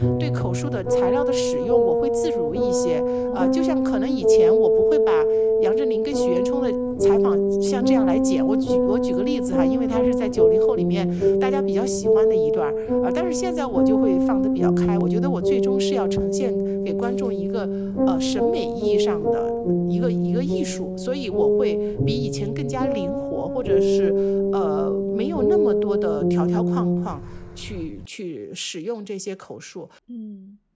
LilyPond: \new Staff \with { instrumentName = "tuba" } { \time 4/4 \tempo 4 = 71 b,4 b4 ais4 b4 | c'4 a2~ a16 b8.~ | b16 g4 c'4 b4 c'8 b16~ | b16 a8 f8 g4 a4 b8.~ |
b16 c'4 f4 g4.~ g16~ | g4~ g16 c'8 ais8 gis8 ais8 f8.~ | f16 fis4 gis8. cis4 cis'4 | g2 gis4 f4 | }